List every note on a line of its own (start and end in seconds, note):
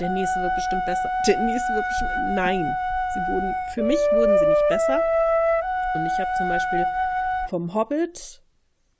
0.00 3.75 F#5
3.77 4.70 D5
4.70 5.61 E5
5.61 7.49 F#5